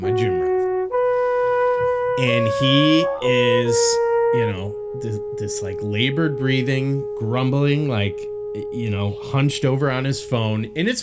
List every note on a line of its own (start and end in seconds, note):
0.02 0.90 F#4
0.90 2.26 B4
2.26 3.17 C#5
3.20 3.64 B4
3.64 4.53 A#4
4.53 10.89 G#4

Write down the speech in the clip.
my gym rival? And he is, you know, this, this like labored breathing, grumbling, like, you know, hunched over on his phone. And it's